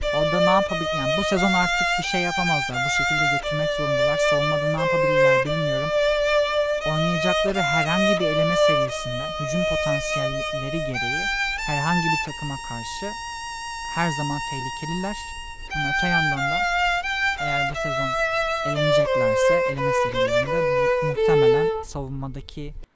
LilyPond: \new Staff \with { instrumentName = "violin" } { \time 4/4 \tempo 4 = 88 d''4 dis''4 f''4 g''4 | f''4 d''2 c''4 | d''2 dis''4 f''8 dis''8 | d''4 dis''2. |
g''4 a''4 ais''2~ | ais''2. g''4 | f''4 g''8 f''8 e''4. d''8 | c''4 b'8 c''16 d''16 b'4 a'4 | }